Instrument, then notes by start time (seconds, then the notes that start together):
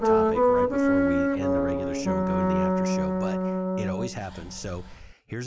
bassoon
0.00 A3
0.33 B3
0.69 C#4
1.38 C#3
2.04 F#3